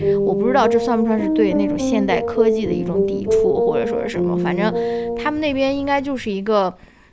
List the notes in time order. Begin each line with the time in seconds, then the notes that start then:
0.00 G3
0.60 A#3
1.18 D#4
1.50 D4
1.78 C4
2.08 A#3
2.34 A3
2.65 F3
2.92 G3
3.26 A3
3.55 A#3
4.14 F3
4.71 A#3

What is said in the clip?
我不知道这算不算是对那种现代科技的一种抵触，或者说是什么。反正他们那边应该就是一个，